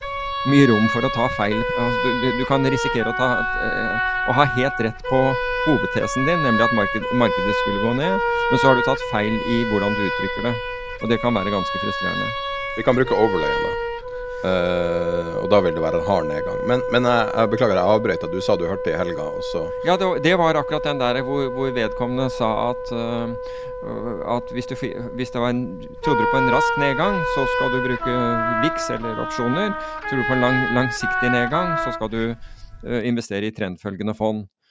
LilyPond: \new Staff \with { instrumentName = "oboe" } { \time 4/4 \tempo 4 = 60 cis''4. b'4 ais'8 fis'4~ | fis'4 b'4 cis''4 b'4 | ais'4 b'2 cis''4~ | cis''4 ais'4 b'2~ |
b'1~ | b'1~ | b'2 ais'4 b'4 | e'4 dis'4 gis'4 fis'8 e'8 | }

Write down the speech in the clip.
mye rom for å ta feil. Altså, du, du, kan risikere å, ta, uh, å, ha helt rett på hovedtesen din, nemlig at marked, markedet skulle gå ned, men så har du tatt feil i hvordan du uttrykker det. Og det kan være ganske frustrerende. Vi kan bruke overlayen, da. Uh, og da vil det være en hard nedgang. Men, men jeg, jeg, beklager, jeg avbrøt du sa du hørte i helga. Også. Ja, det, det, var akkurat den der hvor, hvor vedkommende sa at, uh, at hvis, du, hvis det var en, trodde du på en rask nedgang, så skal du bruke VIX eller opsjoner. Tror du på en lang, langsiktig nedgang, så skal du uh, investere i trendfølgende fond.